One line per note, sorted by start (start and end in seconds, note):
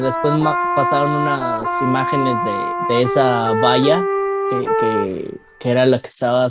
0.00 0.41 E4
0.42 1.40 F4
1.40 1.60 E4
1.63 3.03 F4
3.03 3.43 G4
3.45 3.82 A4
3.82 4.63 G4
4.66 5.07 A4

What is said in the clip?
después pasaron unas imágenes de, de esa valla que, que, que, era la que estaba